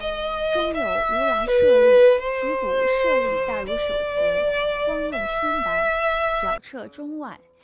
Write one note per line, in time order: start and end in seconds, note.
0.00 0.73 D#5
0.74 1.47 E5
1.47 2.19 B4
2.19 3.65 C5
3.67 5.12 D5
5.12 6.58 E5